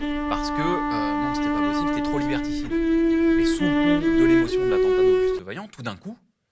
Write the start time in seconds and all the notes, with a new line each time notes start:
0.00 D4
2.69 E4
3.59 D4
4.01 E4
4.47 F#4